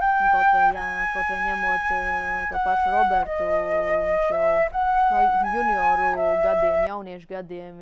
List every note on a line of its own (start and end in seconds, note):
0.00 0.72 G5
0.74 2.52 G#5
2.52 3.24 F#5
3.24 4.32 D#5
4.32 4.68 E5
4.71 5.43 F#5
5.43 6.15 G#5
6.15 6.87 E5